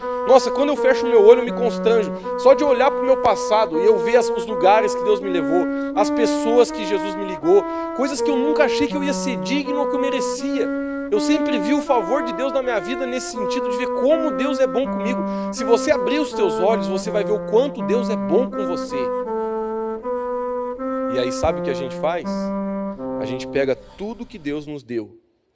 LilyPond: \new Staff \with { instrumentName = "bassoon" } { \time 4/4 \tempo 4 = 81 b4 ais4 fis4 b4~ | b4 ais4 b4 cis'4 | d'4 dis'4 e'4 ais4 | fis4 b4 cis'4 d'4 |
e'4 f'4 b4 c'4 | g4 c'8 b8 a8 g8 f4 | g4 c'8 b8 a4 b4 | c'4 f4 g4 c4 | }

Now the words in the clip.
Nossa, quando eu fecho meu olho, eu me constranjo. Só de olhar para o meu passado e eu ver os lugares que Deus me levou, as pessoas que Jesus me ligou, coisas que eu nunca achei que eu ia ser digno ou que eu merecia. Eu sempre vi o favor de Deus na minha vida nesse sentido de ver como Deus é bom comigo. Se você abrir os teus olhos, você vai ver o quanto Deus é bom com você. E aí, sabe o que a gente faz? A gente pega tudo que Deus nos deu.